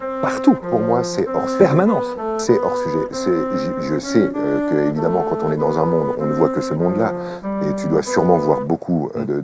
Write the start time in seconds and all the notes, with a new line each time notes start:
0.00 C4
0.61 F3
1.25 C4
1.84 B3
2.16 A3
2.46 B3
3.11 C4
4.01 C#4
4.32 D4
4.95 A3
5.56 B3
6.17 C4
6.78 F3
7.41 G3
8.04 B3